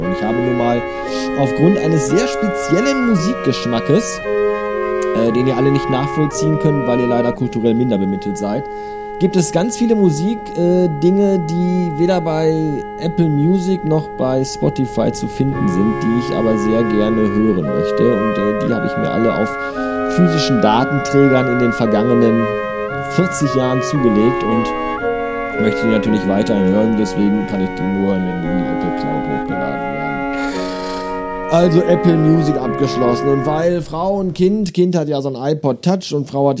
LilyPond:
<<
  \new Staff \with { instrumentName = "trumpet" } { \time 4/4 \tempo 4 = 57 cis''4 dis''4 f''4 dis''4~ | dis''4 cis''4 dis''4 c''4~ | c''1~ | c''2~ c''8. cis''4~ cis''16~ |
cis''8. dis''4 f''4 fis''4 f''16~ | f''8. dis''4 f''8 dis''8 cis''4 f''16~ | f''8. fis''2.~ fis''16 | f''4 dis''2 cis''4 | }
  \new Staff \with { instrumentName = "flute" } { \time 4/4 gis'2 cis''2 | c''4 gis'4 ais'4 gis'4~ | gis'1~ | gis'1~ |
gis'8. c''4 cis''4 dis''4 cis''16~ | cis''8. c''4 cis''4 gis'4 cis''16~ | cis''16 b'8 ais'2~ ais'16 gis'4~ | gis'4 ais'4 gis'8 fis'8 f'4 | }
  \new Staff \with { instrumentName = "viola" } { \time 4/4 f'4 gis'2 ais'4 | gis'8 fis'8 f'4 dis'2~ | dis'1~ | dis'2~ dis'8. f'4~ f'16~ |
f'8. gis'2.~ gis'16~ | gis'2~ gis'16 fis'8 f'8 dis'8 cis'16~ | cis'2~ cis'8. dis'4~ dis'16 | cis'2 c'4 gis4 | }
  \new Staff \with { instrumentName = "tuba" } { \time 4/4 cis'4 c'4 cis'4 fis4 | gis4 cis4 g4 gis4~ | gis1~ | gis2~ gis8. cis4~ cis16~ |
cis8. gis4 cis'4 c'4 cis'16~ | cis'8. gis4 cis4 cis'8 b8 ais16~ | ais16 gis8 fis2~ fis16 c'4 | cis'4 fis4 gis4 cis4 | }
>>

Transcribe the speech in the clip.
Und ich habe nun mal aufgrund eines sehr speziellen Musikgeschmackes, äh, den ihr alle nicht nachvollziehen könnt, weil ihr leider kulturell minder bemittelt seid, gibt es ganz viele Musikdinge, äh, die weder bei Apple Music noch bei Spotify zu finden sind, die ich aber sehr gerne hören möchte. Und äh, die habe ich mir alle auf physischen Datenträgern in den vergangenen 40 Jahren zugelegt und möchte die natürlich weiterhin hören. Deswegen kann ich die nur hören, wenn die in die Apple Cloud hochgeladen werden. Also Apple Music abgeschlossen. Und weil Frau und Kind, Kind hat ja so ein iPod Touch und Frau hat